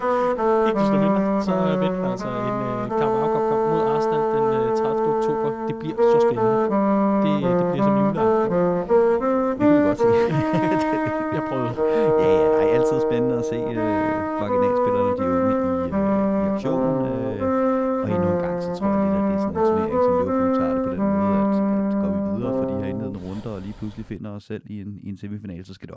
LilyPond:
\new Staff \with { instrumentName = "bassoon" } { \time 4/4 \tempo 4 = 83 b8 a8 g4 fis4 gis4 | a1~ | a16 ais8 a8 g4 f8 g8 a8 f16~ | f16 ais8 c'8 d'8 ais8 dis'4.~ dis'16~ |
dis'16 dis2~ dis8. dis'4 | b4 c'4 g4 c4 | c'4 f4 g4 a8 b8 | c'4 g2 c4 | }